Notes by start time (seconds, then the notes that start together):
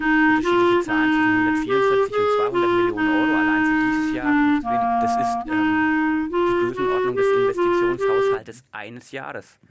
0.00 D#4
0.42 F4
0.85 D#4
1.66 G4
2.09 G#4
2.51 F4
2.94 D#4
4.20 D4
4.62 A#3
5.45 D#4
6.29 F4
6.73 F#4
7.13 G4
7.54 F4
7.97 G4